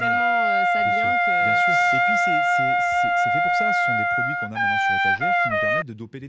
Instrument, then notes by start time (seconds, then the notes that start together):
trumpet
0.00 F5
4.54 G5
5.20 F5
5.50 D#5